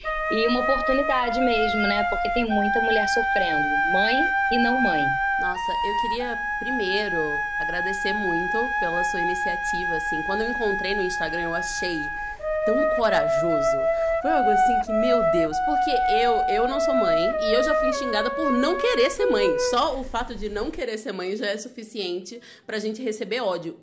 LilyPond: \new Staff \with { instrumentName = "flute" } { \time 4/4 \tempo 4 = 97 dis''2 f''2 | g''1~ | g''4 ais''4 gis''2~ | gis''1~ |
gis''1 | dis''4 e''2 fis''4 | e''4 fis''2 e''4 | dis''4 cis''2 b'4 | }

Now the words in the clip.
e uma oportunidade mesmo, né, porque tem muita mulher sofrendo, mãe e não mãe. Nossa, eu queria primeiro agradecer muito pela sua iniciativa, assim, quando eu encontrei no Instagram eu achei tão corajoso. Foi algo assim que, meu Deus, porque eu eu não sou mãe e eu já fui xingada por não querer ser mãe. Só o fato de não querer ser mãe já é suficiente pra gente receber ódio.